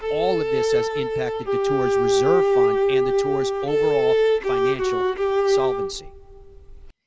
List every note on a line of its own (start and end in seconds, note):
0.00 1.44 A4
1.44 3.67 G4
3.67 4.41 A4
4.43 4.78 G4
4.78 5.15 F#4
5.16 5.91 G4